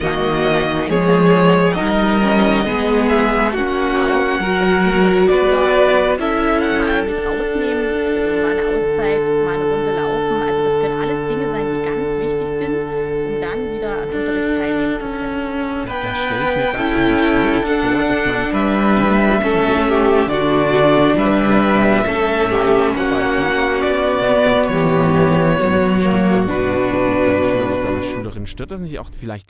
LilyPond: <<
  \new Staff \with { instrumentName = "violin" } { \time 4/4 \tempo 4 = 68 dis''4 cis''4 dis''4. e''8 | fis''2 d''4 e''8 fis''16 g''16 | fis''1~ | fis''1~ |
fis''2 g''2 | fis''4 e''2 d''4 | e''2 fis''4 d''4 | cis''2 b'2 | }
  \new Staff \with { instrumentName = "violin" } { \time 4/4 fis'4 gis'4 ais'4 gis'4 | fis'4 ais'4 b'4 a'4~ | a'1~ | a'1~ |
a'2 b'4 a'4~ | a'4 b'4 a'8 g'8 fis'4 | b'4 a'8 g'8 fis'2 | g'4 fis'2. | }
  \new Staff \with { instrumentName = "viola" } { \time 4/4 ais4 gis4 dis'8 cis'8 b4 | cis'4 fis'2 e'4 | d'1~ | d'1~ |
d'2. e'4 | d'2 cis'4 d'4~ | d'4 cis'2~ cis'8 b8~ | b4. ais8 d'2 | }
  \new Staff \with { instrumentName = "cello" } { \time 4/4 dis4 f4 g4 gis4 | ais4 fis4 b4 cis'4 | d'2 d2~ | d1 |
d'4 cis'4 b4 cis'4 | d'4 g4 a4 d4 | g4 a4 ais4 b4 | e4 fis4 b,2 | }
>>